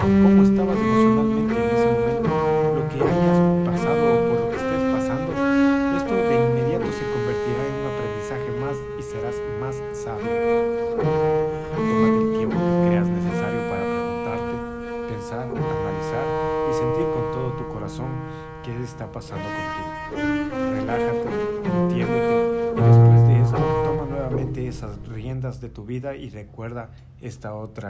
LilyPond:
\new Staff \with { instrumentName = "double bass" } { \time 4/4 \tempo 4 = 79 g4 a4 ais4 dis4 | f4 ais4 c'4 cis'4 | ais4 gis2.~ | gis4. ais4 dis4 a8~ |
a8 f4 ais2~ ais8~ | ais8 dis2.~ dis8~ | dis4. dis'4 d'8 c'8 ais8 | gis8 f8 ais4 ais,4 dis4 | }